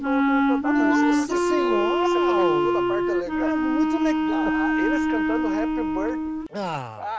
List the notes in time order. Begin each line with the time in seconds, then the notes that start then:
0.00 C#4
0.61 D4
1.28 F4
3.26 D#4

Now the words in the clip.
do, do da, da música, na minha senhora, opinião. Você falou toda a parte legal. É muito legal. Ah, eles cantando Happy Birthday. Ah.